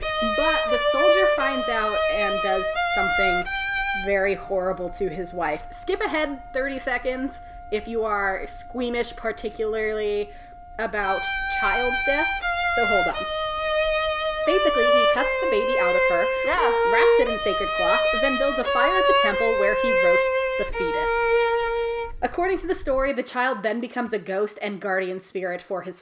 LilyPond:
\new Staff \with { instrumentName = "violin" } { \time 4/4 \tempo 4 = 87 dis''4 d''4 dis''2 | f''4 g''4 f''2~ | f''1~ | f''1 |
g''2 f''4 dis''4~ | dis''4 d''4 c''2 | ais'4 dis''2 cis''4 | c''2 ais'2 | }